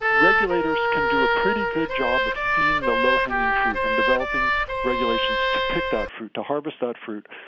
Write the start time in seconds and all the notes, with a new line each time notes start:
0.00 A4
0.49 A#4
1.89 C5
2.35 D5
2.81 C5
3.29 G4
3.74 C5
4.19 D5
4.67 C5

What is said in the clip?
Regulators can do a pretty good job of seeing the low hanging fruit and developing regulations to pick that fruit, to harvest that fruit,